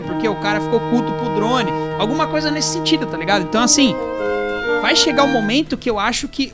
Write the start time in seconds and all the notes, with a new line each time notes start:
0.00 D#3 D#4 A#4 G5
3.29 D#4
3.54 D4
3.75 C4 C5
3.97 A#3
4.17 G#3 F5
4.61 A#3 D4 A#4
5.07 D#3 A#3 G5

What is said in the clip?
porque o cara ficou culto pro drone. Alguma coisa nesse sentido, tá ligado? Então, assim, vai chegar um momento que eu acho que